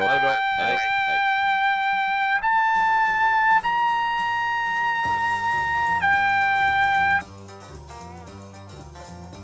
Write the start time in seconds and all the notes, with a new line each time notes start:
0.00 G5
2.42 A5
3.63 A#5
6.01 G5